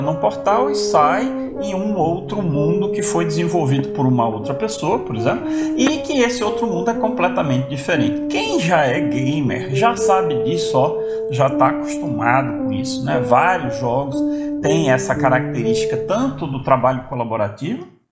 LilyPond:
\new Staff \with { instrumentName = "tuba" } { \time 4/4 \tempo 4 = 119 cis'4 gis4 c'4 cis'4 | cis4 gis2.~ | gis8. cis'4 fis'8 f'8 dis'4 cis'16~ | cis'16 b8 ais4 b4 cis'4 d'16~ |
d'8. cis'4 d'4 fis8 g8 a16~ | a2~ a8. d'4~ d'16~ | d'4 c'4 b4 cis'4 | d'4 g4 d4 a4 | }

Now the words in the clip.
num portal e sai em um outro mundo que foi desenvolvido por uma outra pessoa, por exemplo, e que esse outro mundo é completamente diferente. Quem já é gamer já sabe disso, ó, já está acostumado com isso, né? Vários jogos têm essa característica tanto do trabalho colaborativo